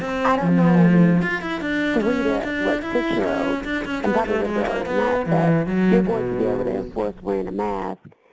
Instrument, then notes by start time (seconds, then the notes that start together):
cello
0.00 C4
0.41 F3
1.21 F4
1.41 E4
1.60 D4
2.00 C#4
2.43 D4
2.81 E4
3.23 C#4
3.64 D4
3.85 C#4
4.04 B3
4.25 A3
4.45 G#3
4.66 A#3
4.85 B3
5.25 E3
5.66 F#3
6.07 B2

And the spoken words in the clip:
I don't know any three to what six year olds, and probably a little bit older than that, that you're going to be able to enforce wearing a mask